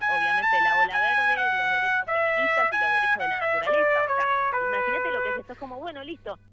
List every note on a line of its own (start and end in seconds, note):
0.00 0.42 G#5
0.42 0.87 A5
0.92 1.36 G#5
1.36 2.04 F#5
2.06 2.71 E5
2.71 3.17 G#5
3.19 3.41 F#5
3.41 3.63 E5
3.65 4.07 D5
4.07 4.52 C#5
4.52 5.43 B4